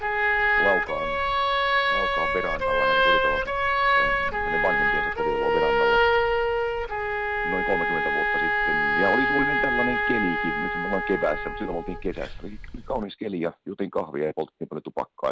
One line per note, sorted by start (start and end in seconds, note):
0.00 0.86 G#4
0.87 2.59 C#5
2.59 3.45 C5
3.46 4.31 C#5
4.32 5.15 G#4
5.15 6.87 A#4
6.88 12.03 G#4